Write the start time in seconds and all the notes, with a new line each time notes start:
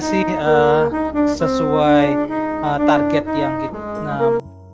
0.00 D#4
0.44 A#3
0.90 D#4
1.13 D4
1.39 C4
1.84 D4
2.28 D#4
2.77 D4
3.25 D#4
3.71 G#3
4.18 A#3